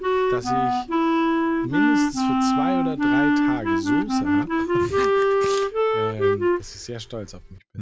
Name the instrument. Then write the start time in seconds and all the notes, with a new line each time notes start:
clarinet
0.00 F#4
0.41 B3
0.88 E4
1.68 D4
2.12 C4
2.96 D4
3.62 E4
3.82 D4
4.05 C4
4.22 D4
4.46 E4
4.66 F4
4.90 G4
5.71 A4
6.18 G4
6.37 F4